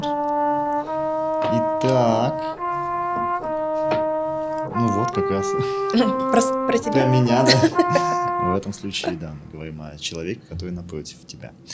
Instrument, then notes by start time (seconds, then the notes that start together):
trombone
0.00 D4
0.85 D#4
2.57 F4
3.41 D#4
4.73 F4
5.13 G4
5.98 C4
6.82 D4
7.27 D#4
7.74 F4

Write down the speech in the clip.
Так. Итак. Ну вот, как раз Про, про про тебя? меня, да. В этом случае, да, мы говорим о человеке, который напротив тебя.